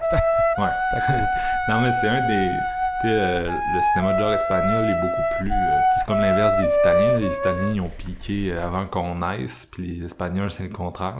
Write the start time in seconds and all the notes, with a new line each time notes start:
0.00 E5
0.54 F#5
3.47 G#5
4.00 E5
5.47 F#5
6.07 E5
6.61 D5
7.20 C#5